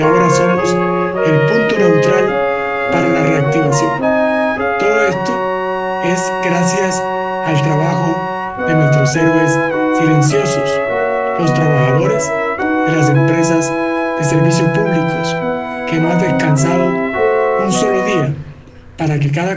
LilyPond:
<<
  \new Staff \with { instrumentName = "trumpet" } { \time 4/4 \tempo 4 = 105 cis''2 dis''2 | f''2 fis''8 ais''8 gis''4 | f''4 ais''2.~ | ais''2. fis''4 |
gis''4 fis''4 e''2 | dis''4 e''4 fis''4 gis''4~ | gis''2 g''4 fis''4~ | fis''4 e''2 dis''4 | }
  \new Staff \with { instrumentName = "horn" } { \time 4/4 ais'8 c''8 cis''2 c''4 | cis''2. dis''4 | cis''1~ | cis''2. dis''4 |
b'2 cis''2 | b'4. ais'8 b'2~ | b'1~ | b'4 g'4 c''4 b'4 | }
  \new Staff \with { instrumentName = "trombone" } { \time 4/4 f'4 gis'4 ais'4 gis'4~ | gis'2 fis'8 f'8 dis'4 | gis'4 fis'2.~ | fis'1 |
e'4 fis'4 gis'4 fis'4~ | fis'4 e'4 fis'4 e'4~ | e'1 | dis'4 e'4 fis'2 | }
  \new Staff \with { instrumentName = "tuba" } { \time 4/4 ais4 f4 fis4 gis4 | cis'4 c'4 ais4 c'4 | cis'4 fis2.~ | fis2. b4 |
e'4 dis'4 cis'4 ais4 | b4 cis'4 dis'4 e'4~ | e'4 e2 b4~ | b8 c'4. a4 b4 | }
>>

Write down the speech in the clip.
ahora somos el punto neutral para la reactivación. Todo esto es gracias al trabajo de nuestros héroes silenciosos, los trabajadores de las empresas de servicios públicos, que no han descansado un solo día para que cada